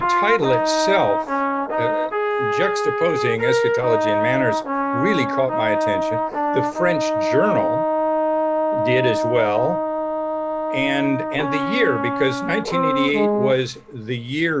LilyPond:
\new Staff \with { instrumentName = "trombone" } { \time 4/4 \tempo 4 = 142 f'4 dis'2 cis'4 | dis'4 gis'2. | ais'4 dis'2 cis'4~ | cis'4 dis'2 d'4 |
dis'1~ | dis'1~ | dis'2. cis'4~ | cis'2 c'4 gis4 | }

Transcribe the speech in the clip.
title itself, uh, juxtaposing eschatology and manners, really caught my attention. The French journal did as well. And, and the year, because 1988 was the year